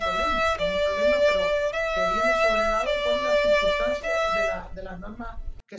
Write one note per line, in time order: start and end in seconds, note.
0.00 0.58 E5
0.58 1.72 D5
1.72 2.86 E5
2.86 4.01 D5
4.03 4.60 E5